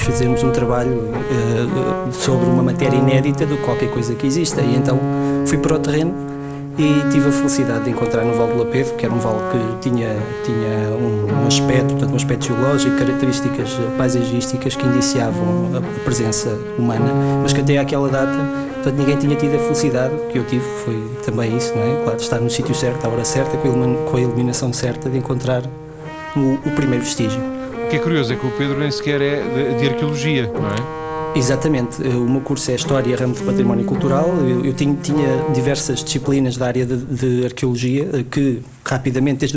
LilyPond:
\new Staff \with { instrumentName = "double bass" } { \time 4/4 \tempo 4 = 53 ais4 gis8 fis8 f8 cis8 gis4 | cis2 cis'4 ais4 | fis4 gis4 cis4 cis'4 | c'4 cis'8 f8 gis4 cis4 |
cis'8 c'16 cis'16 ais4 gis4 ais4 | dis2. dis'8 d'8 | c'8 ais8 gis4 ais4 dis4~ | dis4 gis8 g8 f4 dis4 | }